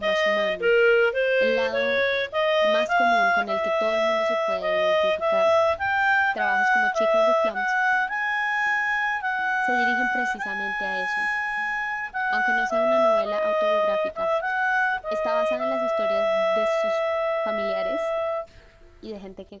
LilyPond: \new Staff \with { instrumentName = "clarinet" } { \time 4/4 \tempo 4 = 104 dis''4 ais'4 c''4 cis''4 | dis''4 f''4 e''2 | dis''4 e''4 g''4 fis''4 | e''4 fis''4 gis''2 |
fis''2 gis''2~ | gis''4 fis''4 e''4 dis''4~ | dis''8 e''8 fis''4 dis''4 e''4~ | e''1 | }